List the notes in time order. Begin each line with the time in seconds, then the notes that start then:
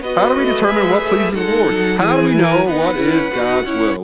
0.00 B3 F#4 B4 D#5
0.37 A3
0.66 G#3 G#4 E5
1.00 A3
1.33 G#3 D#4 A4 F#5
1.69 F#3
1.98 E3 E4 G#4 G#5
2.35 A#4
2.65 B3 D#4 B4 F#5
2.95 C#4 E4
3.32 D#4 F#4
3.63 C#4 E4 C#5